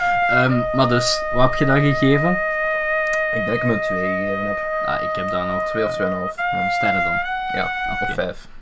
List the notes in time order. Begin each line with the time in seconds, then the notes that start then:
0.00 F5
0.48 D#5
6.37 F5
7.24 F#5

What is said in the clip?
Ehm, maar dus, wat heb je dan gegeven? Ik denk dat ik hem een 2 gegeven heb. Ah, ik heb daar nog 2 of eh, 2,5. man. sterren dan. Ja, Oké. Of 5.